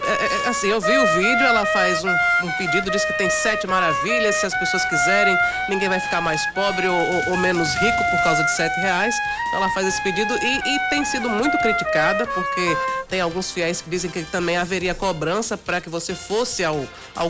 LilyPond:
\new Staff \with { instrumentName = "trumpet" } { \time 4/4 \tempo 4 = 147 cis''2 dis''4 f''4 | dis''4 f''4 fis''8 f''8 dis''4~ | dis''4 cis''4 dis''4 fis''4 | f''4. fis''8 gis''2 |
fis''2 gis''8 fis''8 f''4~ | f''4 fis''4 gis''4 ais''4 | gis''2 fis''4 gis''8 fis''8 | f''4 dis''4 cis''4 c''4 | }